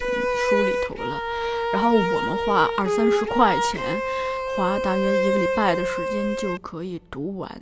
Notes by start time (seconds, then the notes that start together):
0.00 B4
0.96 A#4
2.84 G#4
3.27 A#4
3.76 C5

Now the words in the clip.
书里头了，然后我们花二三十块钱，花大约一个礼拜的时间就可以读完。